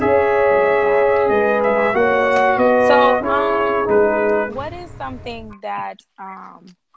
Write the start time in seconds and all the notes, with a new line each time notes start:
0.00 C#4 G#4 C#5 E5
1.28 G#3 B4 D#5
1.63 E5
1.93 A#3 F#4 C#5 F#5
2.57 B3 B4 D#5
3.20 C#4 E4 G#4 C#5
3.84 G#3 D#4 B4